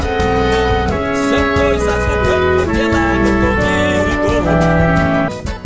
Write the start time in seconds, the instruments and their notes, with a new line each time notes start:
0.00 double bass C4, viola A4, oboe D#5, flute F#5
0.89 double bass C#4, viola G#4, oboe C#5, flute E5
1.76 double bass G#3, oboe B4, flute D#5
2.21 viola F#4
2.65 double bass A3, viola E4, oboe A4, flute C#5
3.10 double bass G3
3.54 double bass F#3, viola D4, flute D5
4.42 double bass E3, oboe G4, flute E5
4.85 viola C#4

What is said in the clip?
São coisas do campo que levo comigo.